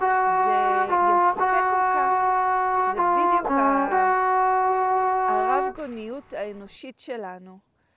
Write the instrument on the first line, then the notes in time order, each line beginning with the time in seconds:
trombone
0.00 F#4
0.89 F4
1.39 F#4
2.97 F4
3.48 C#4
3.91 F#4